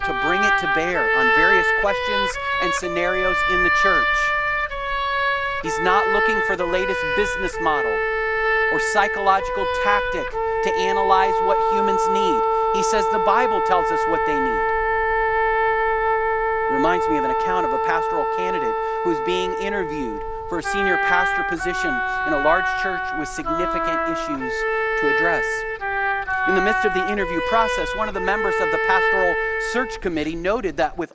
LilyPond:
\new Staff \with { instrumentName = "oboe" } { \time 4/4 \tempo 4 = 64 g'4 a'4 b'8 cis''8 d''4~ | d''4 cis''4 a'4 b'4 | a'2 b'4 a'4~ | a'1~ |
a'1~ | a'2 g'4 fis'4~ | fis'4 e'4 a'4. g'8 | fis'4 b'4 a'2 | }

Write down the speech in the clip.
to bring it to bear on various questions and scenarios in the church. He's not looking for the latest business model or psychological tactic to analyze what humans need. He says the Bible tells us what they need. Reminds me of an account of a pastoral candidate who is being interviewed for a senior pastor position in a large church with significant issues to address. In the midst of the interview process, one of the members of the pastoral search committee noted that with